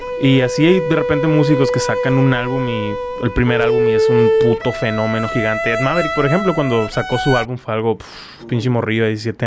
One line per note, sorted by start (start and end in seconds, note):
0.00 3.45 B4
3.45 4.60 A4
4.60 6.91 E5
6.92 7.45 F#5